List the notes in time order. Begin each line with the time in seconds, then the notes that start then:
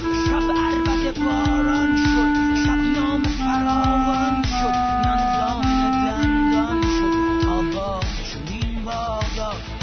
0.00 E4
1.16 D4
3.36 C4
4.47 B3
5.56 C4
6.14 D4
6.67 E4